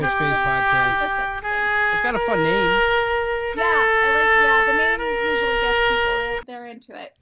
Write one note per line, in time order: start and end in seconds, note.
0.01 1.42 G4
1.42 2.13 G#4
2.13 3.56 A#4
3.56 4.98 A4
4.98 6.41 A#4